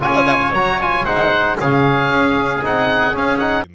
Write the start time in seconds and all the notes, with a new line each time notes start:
0.00 C#4 F4 C#5 G#5
0.52 F#3 F#4 A#5
0.81 F4 G#5
1.04 G#3 D#4 C5 F#5
1.58 C#3 C#4 G#4 F5
2.09 C#4
2.62 C4 D#4 F#5
3.12 C#4 F5
3.38 D#4 F#5